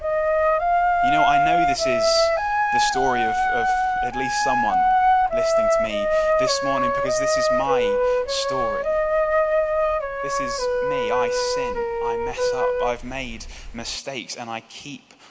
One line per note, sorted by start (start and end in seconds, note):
0.00 0.59 D#5
0.59 1.77 F5
1.78 2.36 E5
2.36 2.93 G#5
2.93 4.10 F#5
4.11 4.69 G#5
4.69 5.28 F#5
5.29 5.88 E5
5.89 6.47 D#5
6.47 7.05 C#5
7.05 7.64 D#5
7.66 8.25 B4
8.25 8.83 C#5
8.83 10.00 D#5
10.00 10.58 C#5
10.58 11.74 B4
11.74 12.33 A#4
12.36 12.95 B4